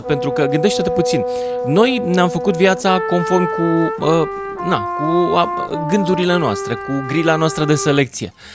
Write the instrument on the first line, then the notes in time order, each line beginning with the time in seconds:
trombone
0.00 B3
2.84 A4
4.00 G4
4.57 F4
5.70 D4
6.28 G4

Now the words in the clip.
Pentru că gândește-te puțin. Noi ne-am făcut viața conform cu, uh, na, cu uh, gândurile noastre, cu grila noastră de selecție.